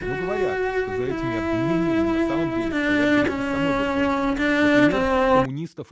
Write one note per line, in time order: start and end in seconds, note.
0.01 1.10 F#4
1.10 2.71 E4
2.71 3.26 D4
3.27 4.36 C#4
4.37 4.91 D4
4.91 5.45 C4